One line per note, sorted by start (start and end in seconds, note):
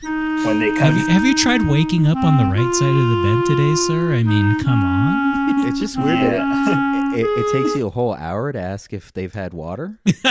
0.02 2.11 D#4
2.11 2.54 C4
2.54 4.23 F4
4.23 4.62 D#4
4.62 5.88 C#4
5.93 6.34 C4
6.34 7.18 C#4
7.19 7.79 G#4